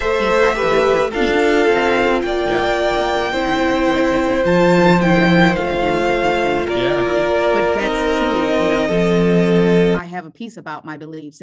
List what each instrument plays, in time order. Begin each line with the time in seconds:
0.00 cello A3, viola A4, violin C5 E5
0.53 viola G4, violin B4
1.10 cello D4, viola F4, violin A4 F5
1.66 cello C4
2.21 cello A#3, violin D5 G5
3.32 cello C4, viola E4, violin C5
4.44 cello F3, viola F4, violin A5
5.00 viola E4, violin G5
5.55 cello A3, viola F4, violin F5
6.66 cello A#3, violin A#4 D5
7.79 cello C4, viola D#4, violin D#5
8.88 cello F3, viola C4, violin A4